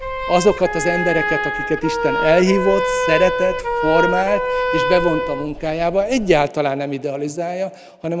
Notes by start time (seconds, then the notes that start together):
0.00 C5
0.63 G#4
1.82 A#4
2.45 B4
3.63 A#4
4.25 B4